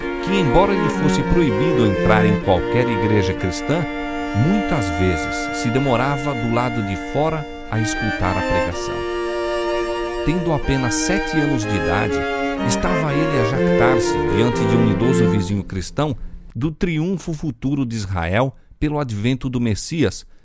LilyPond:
<<
  \new Staff \with { instrumentName = "violin" } { \time 4/4 \tempo 4 = 124 ais'2. c''4~ | c''4 ais'2 f''4~ | f''1~ | f''1 |
g''4 a''4 ais''2~ | ais''2 g''2 | gis''4 f''4 dis''4 cis''4 | c''4 ais'2 a'4 | }
  \new Staff \with { instrumentName = "violin" } { \time 4/4 f'2 ais'2 | a'4 f'2 ais'4~ | ais'1~ | ais'1~ |
ais'4 c''4 d''2~ | d''2 ais'2 | gis'2 ais'8 c''8 f'8 g'8 | a'4 ais'8 gis'8 g'4 f'4 | }
  \new Staff \with { instrumentName = "viola" } { \time 4/4 cis'2. fis'4 | f'8 dis'8 d'2.~ | d'1~ | d'1 |
dis'2 f'2~ | f'2 dis'2~ | dis'4 cis'4. c'8 cis'8 dis'8 | f'2 c'2 | }
  \new Staff \with { instrumentName = "cello" } { \time 4/4 ais4. gis8 fis8 f8 dis4 | f4 ais,2 ais4~ | ais1~ | ais1 |
dis'8 d'8 c'4 ais2~ | ais2 dis'2 | c'4 cis'4 g8 a8 ais4 | f8 dis8 d4 e4 f4 | }
>>